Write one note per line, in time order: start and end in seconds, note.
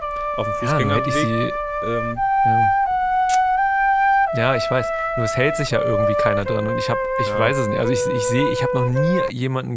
0.00 2.14 D5
2.15 2.85 G5
2.85 3.56 F#5
3.56 4.26 G5
4.26 5.69 E5
5.70 6.42 D5
6.44 7.82 C5
7.82 8.89 B4
8.94 9.30 C5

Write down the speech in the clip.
Auf dem ja, Fußgängerweg. ich sie ähm, Ja. Ja, ich weiß. Nur es hält sich ja irgendwie keiner dran. Und ich habe, ich Ja. weiß es nicht. Also ich, ich sehe, ich habe noch nie jemanden